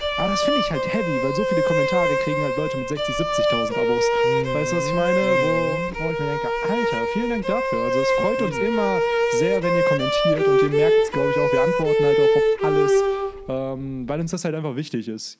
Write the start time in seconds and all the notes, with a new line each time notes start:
0.00 D5
0.72 C5
2.96 D5
3.70 A#4
4.43 C5
5.93 A#4
7.42 C5
8.50 A#4
9.62 C5
9.99 D5
10.38 G4
10.71 A4
11.12 B4
11.84 A4
12.59 G4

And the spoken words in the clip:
aber das finde ich halt heavy, weil so viele Kommentare kriegen halt Leute mit 60, 70.000 Abos. Mhm. Weißt du, was ich meine? Wo, wo ich mir denke, Alter, vielen Dank dafür. Also es freut uns immer sehr, wenn ihr kommentiert und ihr merkt es, glaube ich, auch, wir antworten halt auch auf alles. Ähm, weil uns das halt einfach wichtig ist.